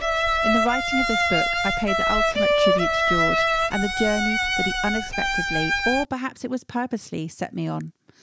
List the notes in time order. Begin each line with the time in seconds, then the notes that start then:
0.00 E5
0.68 F5
1.87 E5
2.34 D5
2.78 E5
3.70 F#5
5.12 G5